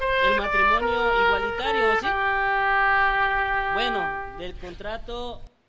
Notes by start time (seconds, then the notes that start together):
0.00 C5
0.42 D5
0.80 A#4
1.64 A4
2.02 G4